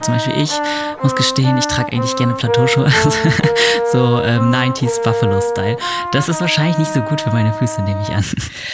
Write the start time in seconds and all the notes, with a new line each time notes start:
0.00 D#4
0.49 D4
0.98 C4
1.43 D4
1.95 C4
2.43 A#3
2.90 A3
3.41 A#3
4.33 C4
4.83 A#3
5.80 F4
6.29 D#4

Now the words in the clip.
Zum Beispiel ich muss gestehen, ich trage eigentlich gerne Plateauschuhe, so ähm, 90s Buffalo-Style. Das ist wahrscheinlich nicht so gut für meine Füße, nehme ich an.